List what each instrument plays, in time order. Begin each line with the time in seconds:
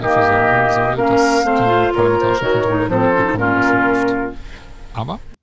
0.00 bassoon D#3, clarinet A#3, oboe G4, flute D#5
0.95 bassoon A#3, clarinet C#4, oboe A#4, flute F5
1.43 bassoon A3, clarinet C4, oboe C5
1.66 clarinet F4
1.93 bassoon A#3, oboe A#4, flute C#5
2.19 flute C5
2.40 bassoon D#3, clarinet F#4, flute C#5
2.67 clarinet D#4
2.87 bassoon F3, clarinet C4, oboe A4, flute C5
3.13 clarinet C#4
3.24 clarinet D#4
3.36 bassoon A#2, clarinet C#4, oboe F4, flute A#4